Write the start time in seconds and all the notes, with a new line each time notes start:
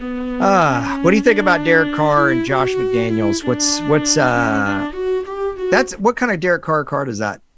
0.00 B3
0.66 C#4
1.24 D4
2.16 E4
2.47 F#4
3.09 E4
3.42 D4
4.33 C#4
4.66 D4
4.93 F#4
5.26 G4
5.57 F#4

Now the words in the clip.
Uh, what do you think about Derek Carr and Josh McDaniels? What's what's uh that's what kind of Derek Carr card is that?